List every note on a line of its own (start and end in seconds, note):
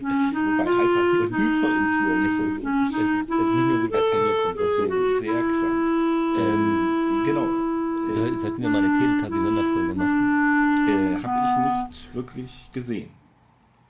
0.00 0.31 C#4
0.31 0.64 D#4
0.64 1.29 F4
1.29 2.59 D#4
2.61 2.90 C#4
2.90 3.22 D#4
3.28 3.89 E4
3.89 4.54 A4
4.55 4.87 G#4
4.87 5.20 F#4
5.25 8.61 E4
8.61 9.26 D4
9.28 9.93 E4
9.95 11.22 D4
11.22 11.87 B3